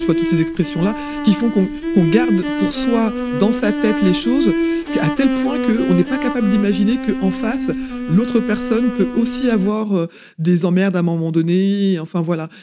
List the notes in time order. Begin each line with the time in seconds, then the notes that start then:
0.00 E4
0.61 D4
1.82 E4
2.42 D4
2.73 C4
3.02 B3
3.62 D4
4.23 E4
4.87 D4
5.16 C4
5.45 B3
5.74 C4
6.06 D4
6.37 B3
6.69 C4
7.89 B3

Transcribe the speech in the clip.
tu vois toutes ces expressions là qui font qu'on garde pour soi dans sa tête les choses à tel point que on n'est pas capable d'imaginer que en face l'autre personne peut aussi avoir euh, des emmerdes à un moment donné enfin voilà.